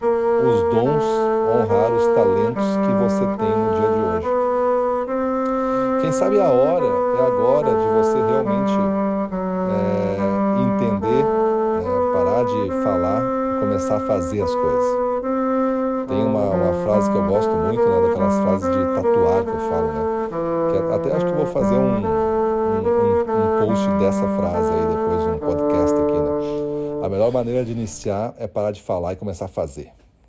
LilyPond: \new Staff \with { instrumentName = "bassoon" } { \time 4/4 \tempo 4 = 71 ais4 a4 ais4 g4 | a4 b4 c'2 | b4 a4 g4 fis4 | g4 a4 b4 c'4~ |
c'4 b4 c'4 c8 f8 | g8 a8 ais8 g8 c'8 ais8 a4 | e4 f8 g8 a4 ais8 a8 | g4 a4 d2 | }